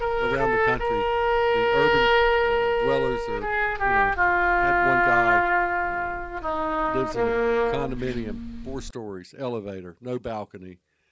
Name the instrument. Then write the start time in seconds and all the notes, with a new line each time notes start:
oboe
0.00 A#4
0.38 A4
0.79 A#4
3.41 G#4
3.79 G4
4.16 F4
6.41 D#4
7.14 A#3